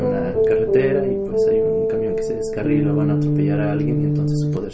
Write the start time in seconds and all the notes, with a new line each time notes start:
0.00 B3
0.33 A3
0.66 G3
1.30 A3
2.62 D3